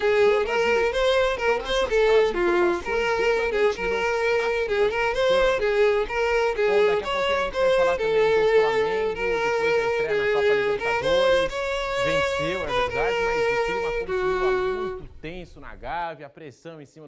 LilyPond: \new Staff \with { instrumentName = "violin" } { \time 4/4 \tempo 4 = 128 gis'4 ais'4 c''4 ais'8 c''8 | a'4 f'4 ais'4. gis'8 | ais'2 gis'8 ais'8 c''4 | gis'4 ais'4 gis'4 cis''4 |
c''4 a'2~ a'8 ais'8~ | ais'4. gis'4. ais'8 c''8~ | c''8 cis''2~ cis''8 b'8 ais'8~ | ais'2 fis'2 | }